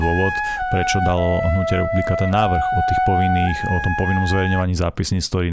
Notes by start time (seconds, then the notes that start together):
0.00 G#5
0.57 F#5
1.15 E5
2.31 F#5
3.46 G#5